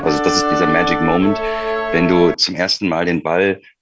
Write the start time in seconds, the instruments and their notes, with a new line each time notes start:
0.00 bassoon D4, clarinet A4, oboe D5, flute F#5
1.20 bassoon A3, oboe C#5, flute E5